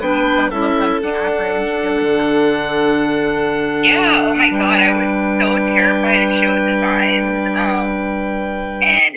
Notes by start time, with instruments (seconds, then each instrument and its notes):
0.00 bassoon B3, clarinet D4, violin B4, oboe G5
0.50 bassoon C#4, clarinet E4, violin A4, oboe E5
1.02 bassoon D4, clarinet D4, oboe F#5
2.01 bassoon D3
4.50 bassoon G3, violin B4, oboe G5